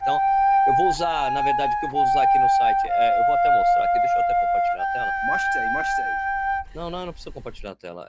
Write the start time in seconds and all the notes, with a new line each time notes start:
0.00 G5
0.96 G#5
1.92 G5
2.86 F5
4.76 G5